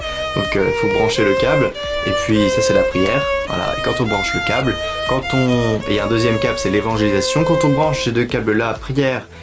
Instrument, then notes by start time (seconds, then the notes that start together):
violin
0.00 D#5
0.57 A#4
1.13 C5
1.74 D5
2.33 C5
2.91 C#5
3.46 D#5
4.05 F5
4.63 D#5
5.21 F5
5.47 D#5
5.80 C#5
6.93 C5